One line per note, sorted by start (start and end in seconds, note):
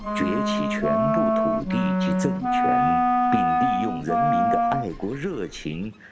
0.00 0.80 G#3
0.80 1.61 A3
1.63 2.40 F#3
2.40 4.02 B3
4.05 4.86 A#3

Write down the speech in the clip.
攫取全部土地及政权，并利用人民的爱国热情，